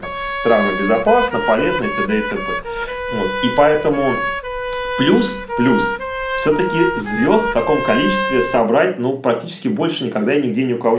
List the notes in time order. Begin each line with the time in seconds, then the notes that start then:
0.01 C#5
1.06 B4
1.30 A#4
1.57 B4
1.82 C#5
2.08 B4
2.35 C#5
2.64 A#4
2.86 B4
3.92 C#5
4.42 B4
5.48 A#4
5.99 C5
6.50 A#4
7.04 G#4
7.29 A#4
7.56 C5